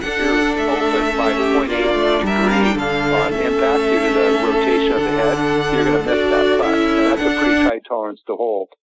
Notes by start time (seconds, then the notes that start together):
0.00 D4 A4 F#5
0.57 A3 E5
1.12 C#4
1.36 G4
1.66 A#3 D4 F4 D5
1.94 A3
2.22 G3 A#4 E5
2.49 F5
2.63 G5
2.74 D3 A4 F5
3.30 A3 C#4 E5
4.96 D3 D4 F#5
6.05 D4 F#4 D5
6.60 C#4 E4 E5
7.16 D4 F#5